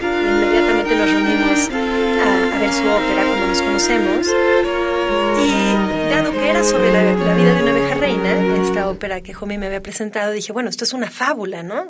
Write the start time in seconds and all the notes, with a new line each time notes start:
0.00 D4 F4 A#4 F5
0.84 D#4 G5
1.25 D4
1.69 C4 F4 A4 F5
2.51 A#3 C#4 A#4
2.92 C4 D#4
3.36 C#4 F4
3.80 D#4
4.21 F4 A4 C5
4.63 A#3 A#4 C#5
5.09 G#3
5.47 G3 D#4 D#5
5.91 D#3
6.32 G#3 G#4 C5
6.77 F#3
7.15 F3 C#4 C#5
7.59 C#3
8.03 F#3 A#4
8.45 F#4